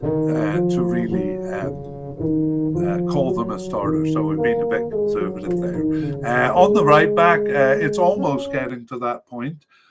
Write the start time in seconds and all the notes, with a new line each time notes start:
0.02 D#3
0.52 F3
1.11 F#3
1.62 C#3
2.19 D#3
2.74 F3
3.26 F#3
3.83 D#3
4.37 A#3
4.91 G#3
5.18 F#3
5.46 F3
5.74 D#3
6.01 C#3
6.56 G#3
8.17 C#4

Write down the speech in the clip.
to really um, uh, call them a starter. So we've been a bit conservative there. Uh, on the right back, uh, it's almost getting to that point